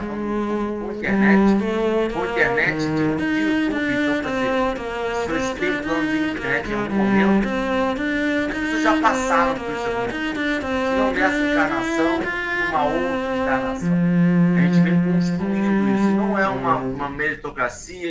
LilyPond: \new Staff \with { instrumentName = "cello" } { \time 4/4 \tempo 4 = 113 gis2 g4 a4 | ais4 dis4 dis'4 d'4 | c'4 ais4 c'8 d'8 dis'4 | ais8 gis8 g4 c'4 d'4 |
dis'4 c'4 ais4 dis'8 d'8 | c'4 d'4 e'4 f'4 | c'2 f2~ | f4 g2 c4 | }